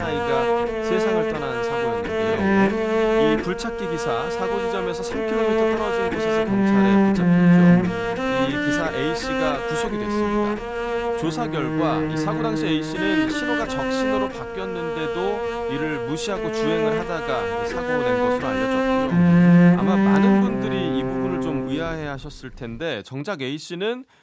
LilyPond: \new Staff \with { instrumentName = "cello" } { \time 4/4 \tempo 4 = 88 ais4 a4 ais4 a8 g8 | a4 ais2~ ais8 a8~ | a8 ais8 a8 g4 f4 ais8 | c'8 d'8 ais8 c'8 ais8 gis4 ais8~ |
ais8 dis2~ dis8 dis'8 d'8 | c'4 ais2. | a4 ais4 b4 c'4 | f4 g4 c2 | }